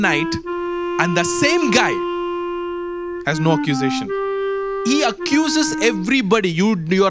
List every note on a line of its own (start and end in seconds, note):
0.00 0.40 E4
0.43 3.25 F4
3.26 3.45 D#4
3.45 3.65 D4
3.65 4.05 C4
4.05 5.16 G4
5.17 5.26 F4
5.26 6.07 D#4